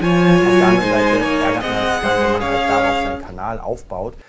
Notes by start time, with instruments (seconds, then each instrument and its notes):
0.00 cello F3, viola F4, violin C#5 G#5
0.41 cello F#3
0.80 cello G#3, viola D#4, violin C5
1.20 cello A#3, violin C#5
1.60 cello C4, viola G#4, violin D#5 F#5
2.02 cello G#3, violin C5
2.40 cello C#4, violin C#5 F5